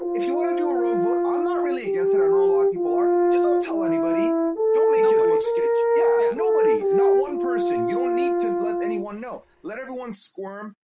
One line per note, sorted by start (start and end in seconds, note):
0.00 1.82 F4
1.83 2.74 G4
2.74 3.65 F4
3.65 4.55 E4
4.55 5.43 A4
5.43 6.34 A#4
6.36 6.80 A4
6.80 7.26 G4
7.26 9.08 F4